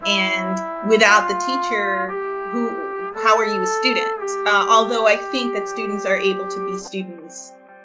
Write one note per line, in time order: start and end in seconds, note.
0.01 1.06 E4
1.06 2.08 F4
2.08 3.13 G4
3.13 4.19 A4
4.19 6.82 G4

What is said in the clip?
And without the teacher, who how are you a student? Uh, although i think that students are able to be students